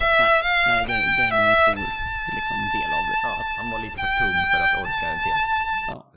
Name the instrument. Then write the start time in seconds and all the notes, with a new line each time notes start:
violin
0.00 E5
0.42 F5
0.88 G5
1.30 E5
1.76 A5
3.97 G5
4.83 A5